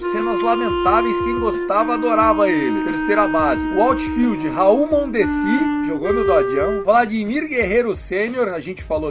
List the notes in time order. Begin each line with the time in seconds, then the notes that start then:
0.00 F4
1.72 D#4
5.15 D4
6.00 G4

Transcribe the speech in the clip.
cenas lamentáveis, quem gostava adorava ele. Terceira base, o outfield, Raul Mondesi, jogou no Dodião, Vladimir Guerreiro Sênior, a gente falou